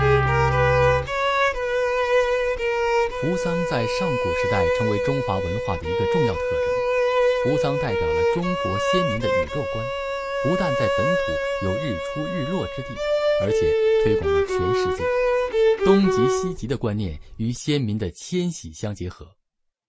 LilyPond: \new Staff \with { instrumentName = "violin" } { \time 4/4 \tempo 4 = 116 gis'8 ais'8 b'4 cis''4 b'4~ | b'4 ais'4 b'2~ | b'2.~ b'16 ais'8.~ | ais'16 b'2. ais'8.~ |
ais'16 cis''4. c''8 cis''4.~ cis''16~ | cis''1~ | cis''4 d''4 a'4. g'8 | fis'4 b'4 a'8 g'8 fis'4 | }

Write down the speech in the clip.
扶桑在上古时代成为中华文化的一个重要特征。扶桑代表了中国先民的宇宙观，不但在本土有日出日落之地，而且推广到全世界。东极西极的观念与先民的迁徙相结合，